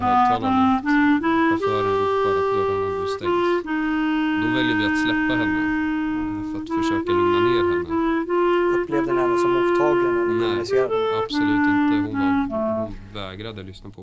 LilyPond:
\new Staff \with { instrumentName = "clarinet" } { \time 4/4 \tempo 4 = 149 b4 c'4 d'4 e'4 | g'1 | f'4 dis'2.~ | dis'1~ |
dis'8 e'4 f'2 e'8~ | e'8 f'4. e'8 f'4.~ | f'2~ f'8 g'8 a'4 | d'2 cis'4 a4 | }